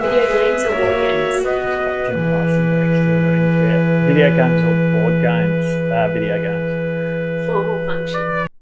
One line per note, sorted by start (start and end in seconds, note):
0.00 0.71 G#3
0.00 0.71 G#4
0.00 0.70 B4
0.00 1.41 E5
0.70 1.43 A#3
0.70 2.13 F#4
0.70 1.41 C#5
1.43 2.14 B3
1.43 8.47 B4
1.43 2.14 D#5
2.13 8.47 E3
2.13 8.47 G#4
2.13 8.12 E5
8.12 8.47 D5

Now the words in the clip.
Video games or board games? That's quite generalised, isn't it? Exterior, interior. Video games or board games? Uh, video games. Form or function?